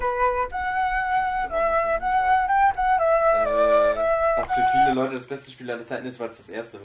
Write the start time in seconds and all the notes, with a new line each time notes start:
0.00 B4
0.51 F#5
1.49 E5
1.99 F#5
2.48 G5
2.75 F#5
2.98 E5
3.45 D5
3.95 E5
4.47 F#5